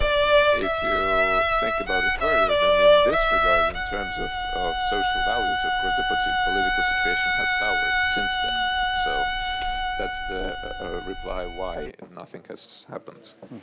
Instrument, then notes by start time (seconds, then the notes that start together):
violin
0.00 D5
0.62 E5
1.86 F#5
2.20 E5
2.48 D5
3.11 E5
3.74 F#5